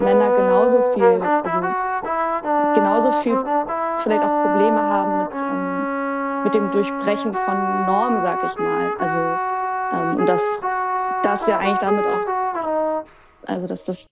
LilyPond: \new Staff \with { instrumentName = "trombone" } { \time 4/4 \tempo 4 = 147 b2~ b8 ais8 d'8 e'8 | fis'4 e'4 d'2 | c'8 d'8 e'4 d'2~ | d'4 cis'2.~ |
cis'2 fis'2~ | fis'4 gis'4 fis'2~ | fis'4 gis'4 fis'2 | e'8 fis'8 gis'4 fis'8. e'16 dis'4 | }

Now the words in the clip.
Männer genauso viel, also genauso viel vielleicht auch Probleme haben mit ähm, mit dem Durchbrechen von Normen, sag ich mal. Also ähm, und dass das ja eigentlich damit auch, also dass das